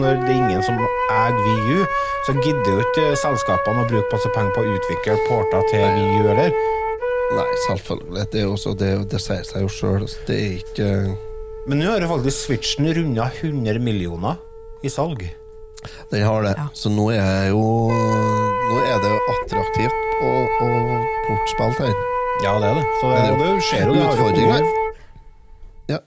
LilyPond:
\new Staff \with { instrumentName = "flute" } { \time 4/4 \tempo 4 = 77 fis'4 b'4 cis''4 b'4 | cis''4 b'4. a'4.~ | a'4 b'4 a'2~ | a'1~ |
a'1~ | a'2. b'4~ | b'4 a'2. | b'4 a'4. gis'8 a'4 | }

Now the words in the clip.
når det er ingen som eier VU, så gidder jo ikke selskapene å bruke masse penger på å utvikle porter til VU heller. Nei, selvfølgelig. Det, jo det, det sier seg jo sjøl. Det er ikke Men nå har jo faktisk Switchen runda 100 millioner i salg. Den har det. Ja. Så nå er jo Nå er det attraktivt å, å portspille til den. Ja, det er det. Så det, det- og det skjer jo. Det har jo Utfordringen- Ja,